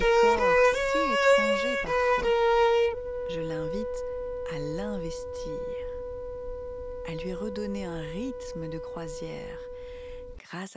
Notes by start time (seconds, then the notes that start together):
0.00 A#4
0.38 B4
0.74 C#5
1.87 B4
2.22 A#4
2.93 B4